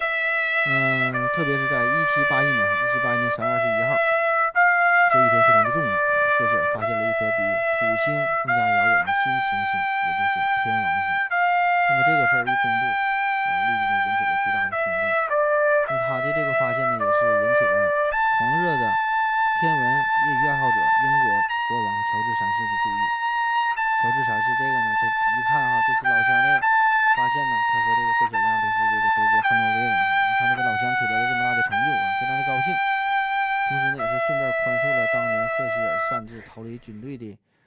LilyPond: \new Staff \with { instrumentName = "trumpet" } { \time 4/4 \tempo 4 = 53 e''4 d''2 e''4 | f''8 e''8 d''4 e''4. f''8 | g''2 f''4 g''4~ | g''4 e''8 d''8 e''4 d''4 |
a''2. ais''4~ | ais''4 a''2 g''8 a''8 | ais''4 a''4 g''4 fis''4 | g''2 e''2 | }